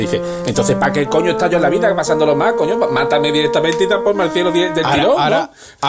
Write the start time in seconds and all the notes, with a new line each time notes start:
0.00 F3
0.53 G3
1.03 A3
1.50 F3
2.05 A#3
4.13 D#4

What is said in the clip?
Dice, entonces, ¿para qué coño está yo en la vida pasándolo más, coño? Mátame directamente y transforma al cielo del Ahora, tirón, ahora, ¿no?